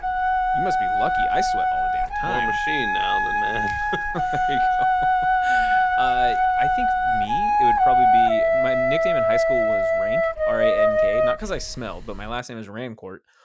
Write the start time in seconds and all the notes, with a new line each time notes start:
0.00 F#5
2.09 G#5
4.15 F#5
7.26 G#5
7.78 F#5
8.28 E5
10.35 D#5